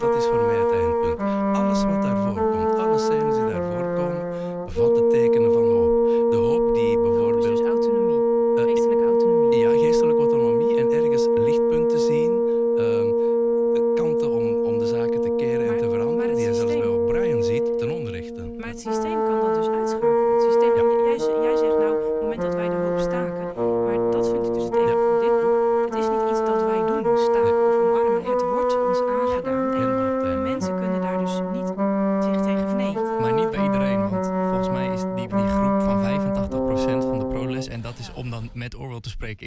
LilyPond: \new Staff \with { instrumentName = "bassoon" } { \time 4/4 \tempo 4 = 51 ais4 g4 a4 f4 | ais1~ | ais1~ | ais1 |
a4 ais4 dis4 f4 | ais,4 ais4 a4 ais4 | b4 c'4 fis4 g4 | a8 g8 fis4 g4 c4 | }